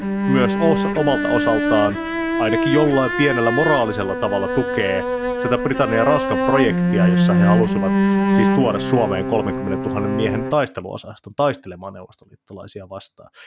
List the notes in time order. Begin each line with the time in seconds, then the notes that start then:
0.00 G3
0.97 D4
1.93 E4
2.90 F4
3.81 B3
5.73 C4
6.68 F3
7.65 G3
8.61 C3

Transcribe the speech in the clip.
myös omalta osaltaan ainakin jollain pienellä moraalisella tavalla tukee tätä Britannian ja Ranskan projektia, jossa he halusivat siis tuoda Suomeen 30 000 miehen taisteluosaston taistelemaan neuvostoliittolaisia vastaan.